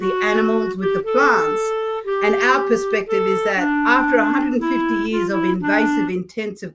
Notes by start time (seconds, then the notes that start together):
0.00 F#4
0.79 G4
1.03 A4
2.04 G4
3.06 A4
3.56 D4
4.58 E4
5.10 F4
5.30 E4
5.60 D4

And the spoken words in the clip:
the animals, with the plants, and our perspective is that after 150 years of invasive, intensive